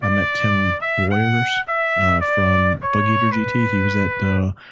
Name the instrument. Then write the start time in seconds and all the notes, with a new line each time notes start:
trumpet
0.01 D5
0.81 E5
1.10 F#5
1.67 E5
2.20 D5
2.81 C#5
3.31 B4